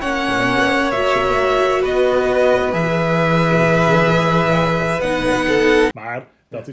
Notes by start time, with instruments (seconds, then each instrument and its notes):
0.00 cello A#3, viola C#4, violin C#5 F#5
0.91 viola F#4, violin E5
1.81 cello B3, violin B4 D#5
2.71 cello E3, viola G#4, violin E5
4.99 cello B3, viola D#4, violin F#5
5.48 violin A4